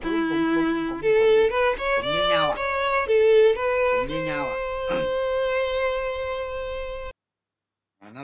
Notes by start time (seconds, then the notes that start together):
0.03 E4
1.02 A4
1.50 B4
1.78 C#5
2.02 D5
2.56 C#5
3.07 A4
3.55 B4
4.08 C5